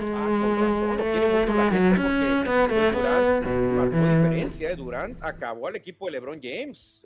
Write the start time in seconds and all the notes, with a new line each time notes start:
0.00 G#3
0.98 A3
1.47 G#3
1.71 F#3
1.96 C#4
2.46 B3
2.69 A3
2.93 B3
3.45 B2
3.91 E3